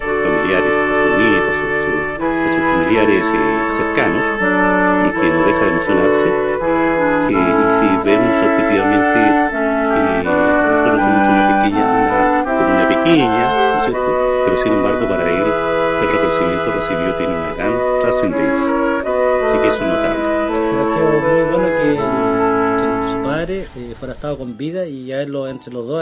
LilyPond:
<<
  \new Staff \with { instrumentName = "flute" } { \time 4/4 \tempo 4 = 82 d''2. b'4 | cis''2 d''4 cis''4 | b'2 a'4 e''4 | fis''4 e''4 d''4 g''4 |
fis''4 e''4 fis''4 dis''4~ | dis''8 e''2.~ e''8 | dis''4 cis''4 dis''4 e''8 dis''8 | cis''4 b'4 a'2 | }
  \new Staff \with { instrumentName = "oboe" } { \time 4/4 a'2. gis'4 | a'1~ | a'4 gis'4 e'4 a'4~ | a'4. g'8 fis'4 b'4 |
a'4 g'4 c''4 b'4~ | b'1~ | b'4 gis'8 ais'8 b'2~ | b'8 a'4 gis'8 e'2 | }
  \new Staff \with { instrumentName = "clarinet" } { \time 4/4 fis'2. e'4~ | e'2 d'4 e'4 | fis'4 e'8 d'8 cis'4 e'4 | d'4 cis'4 d'2 |
c'8 d'8 e'4 a'8 g'16 a'16 fis'4~ | fis'4 gis'2. | fis'4 e'4 fis'4 e'4~ | e'4.~ e'16 d'16 cis'2 | }
  \new Staff \with { instrumentName = "bassoon" } { \time 4/4 d2. e4 | a4 gis4 fis4 e4 | d4 e4 a,4 cis'4 | d'4 a4 b8 a8 g4 |
a8 b8 c'4 a4 b4 | b,4 e2. | b4 cis'4 b8 a8 gis4 | a4 e4 a,2 | }
>>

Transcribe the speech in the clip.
familiares, a sus nietos, a, sus familiares eh, cercanos y que no deja de emocionarse. Eh, y si vemos objetivamente, eh, nosotros somos una pequeña, una comuna pequeña, ¿no es cierto? Pero sin embargo para él el reconocimiento recibido tiene una gran trascendencia. Así que eso es notable. Ahora ha sido muy bueno que, el, que su padre eh, fuera estado con vida y ya él lo, entre los dos